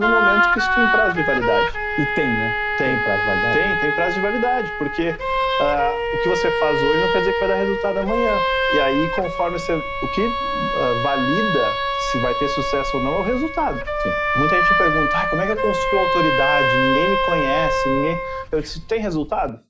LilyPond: \new Staff \with { instrumentName = "oboe" } { \time 4/4 \tempo 4 = 104 f'4 fis'4 gis'8 ais'8 gis'4~ | gis'1~ | gis'4 c''4 ais'2~ | ais'2 c''2 |
cis''1~ | cis''1 | d''2. c''4~ | c''1 | }